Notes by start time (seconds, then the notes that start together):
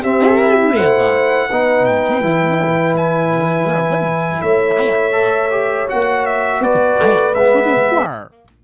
0.00 C4 G4 E5
0.40 E4
0.75 A3 C5 F#5
1.49 B3 D#4 B4
1.85 G5
2.20 E3 E4
2.96 G#5
4.41 A3 C#5 E5
5.12 A4
5.50 G4
5.87 A#3 F#4 F#5
6.25 E5
6.61 B3 B4 D5
6.99 A3
7.33 G#3 B3 E5